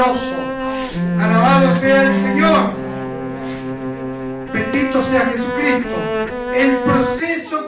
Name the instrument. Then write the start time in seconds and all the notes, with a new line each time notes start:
cello
0.00 C4
0.93 F3
1.82 G3
2.69 C3
4.47 C4
5.36 B3
5.83 A3
6.28 B3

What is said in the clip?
oso. Alabado sea el Señor. Bendito sea Jesucristo. El proceso